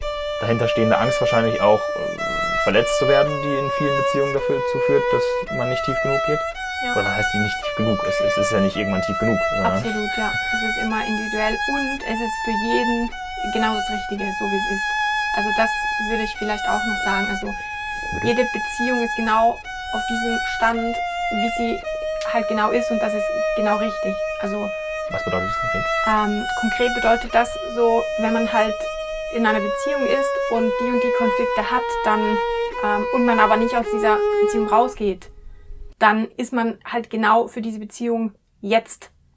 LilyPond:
\new Staff \with { instrumentName = "violin" } { \time 4/4 \tempo 4 = 55 d''2 e''8 d''8 cis''4 | b'4 e''4 fis''4 d''4 | e''4 fis''4 gis''4 a''4 | fis''4 gis''2 fis''4 |
gis''2 fis''4 f''4 | dis''2. e''4 | fis''4 dis''2 cis''4 | b'4 ais'4 b'4 gis'4 | }